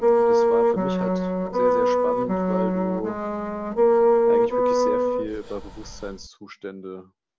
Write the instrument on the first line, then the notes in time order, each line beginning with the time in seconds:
bassoon
0.00 A#3
0.75 F#3
1.51 B3
2.27 F#3
3.02 G#3
3.75 A#3
4.49 B3